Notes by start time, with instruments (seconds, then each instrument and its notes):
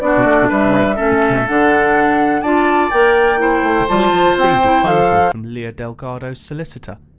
0.00 bassoon B3, clarinet D4, oboe F#4, flute D5
0.24 bassoon A3
0.48 bassoon G3, oboe B4, flute E5
0.95 bassoon A3, clarinet C#4, oboe A4
1.47 bassoon D3, clarinet D4, flute F#5
2.41 bassoon D4, clarinet F4, oboe D5, flute A5
2.90 bassoon A#3, clarinet A#4, flute G5
3.37 clarinet E4, oboe C5
3.62 bassoon A3
3.88 bassoon G3, clarinet F4, flute A5
4.11 bassoon F3
4.36 bassoon C4, flute G5
4.63 clarinet E4
4.83 bassoon F3, clarinet A4, flute F5